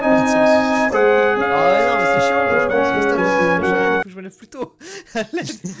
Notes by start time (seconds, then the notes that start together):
0.00 C4 D#4 D#5 G#5
0.90 G#3 G#4 C5 F#5
1.36 C#4 C#5 F5
2.49 B3
2.69 A#3 C#4 F#5
2.94 G#3
3.16 F#3 B4 G#5
3.38 F3
3.59 F#3 A#4 F#5